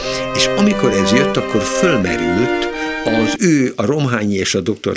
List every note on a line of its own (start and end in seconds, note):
0.00 0.67 C3
0.00 2.05 G4
0.00 0.69 C5
0.00 0.67 D#5
0.67 1.34 G3
0.67 1.36 B4
0.67 1.35 D5
1.34 2.01 C4
1.34 2.03 C5
1.34 2.03 D#5
2.03 2.68 D4
2.03 2.72 F4
2.03 3.36 A#4
2.03 2.72 F5
2.68 3.36 D#4
2.68 3.04 D#4
2.68 3.36 G5
3.04 3.36 D4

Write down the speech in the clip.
És amikor ez jött, akkor fölmerült az ő, a Romhányi és a dr.